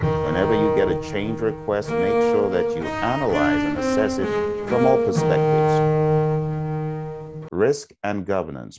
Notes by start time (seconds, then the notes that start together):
0.01 D#3
1.88 A#3
2.82 D#4
3.32 D4
3.76 C4
4.22 G#3
4.70 A#3
5.15 D#3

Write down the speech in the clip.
whenever you get a change request, make sure that you analyze and assess it from all perspectives risk and governance.